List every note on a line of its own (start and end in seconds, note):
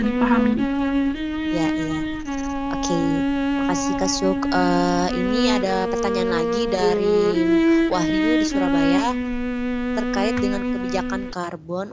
0.01 0.57 B3
0.57 1.14 C#4
1.14 2.25 D#4
2.25 5.08 C#4
5.08 5.64 B3
5.67 6.78 A#3
6.78 7.34 G#3
7.34 7.90 E4
7.93 8.50 D#4
8.51 9.04 C#4
9.04 11.31 B3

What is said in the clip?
dipahami. Ya, ya. Oke. Okay. Makasih Kasuk. Uh, ini ada pertanyaan lagi dari Wahyu di Surabaya terkait dengan kebijakan karbon